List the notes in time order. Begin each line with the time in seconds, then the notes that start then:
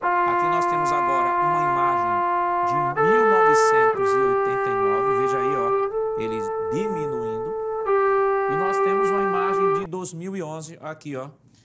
0.02 F4
2.96 A4
3.94 G4
5.90 A4
7.85 G4